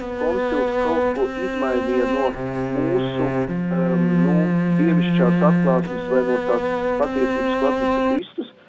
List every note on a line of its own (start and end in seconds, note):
0.00 1.16 B3
1.16 2.33 C4
2.34 3.48 C3
3.48 5.83 F3
5.86 7.03 B3
7.03 8.19 C4